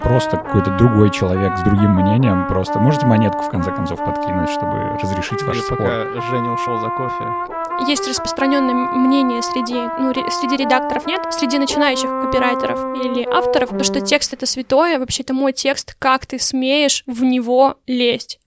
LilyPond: \new Staff \with { instrumentName = "trombone" } { \time 4/4 \tempo 4 = 136 dis'4 cis'2 fis'4 | e'8 d'8 cis'4 d'2 | cis'4 d'2. | g'2 f'2~ |
f'4 e'8 f'8 g'8 e'8 f'4~ | f'2 e'4 f'4 | d'4 e'4. d'8 c'4~ | c'2 b4 g4 | }